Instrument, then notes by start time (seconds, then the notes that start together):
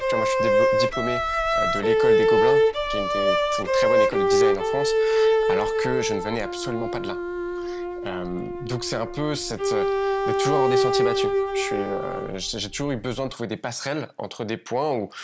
violin
0.00 C5
0.92 E5
1.82 A4
2.74 D5
3.66 C5
4.12 G4
4.58 A4
6.39 F4
9.57 G4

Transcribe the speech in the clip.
Tu vois, moi je suis diplômé de l'école des Gobelins, qui est une, une très bonne école de design en France, alors que je ne venais absolument pas de là. Euh, donc c'est un peu cette d'être toujours hors des sentiers battus. Euh, j'ai toujours eu besoin de trouver des passerelles entre des points où